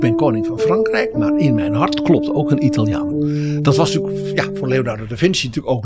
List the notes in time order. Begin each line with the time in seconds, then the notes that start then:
0.00 E4
0.56 A3
1.14 D4
3.10 D3
3.67 G3